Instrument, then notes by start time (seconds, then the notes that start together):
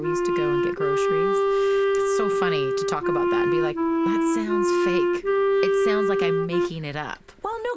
clarinet
0.00 F4
0.76 G4
3.00 F4
3.73 E4
4.45 F4
5.22 G4
6.49 F4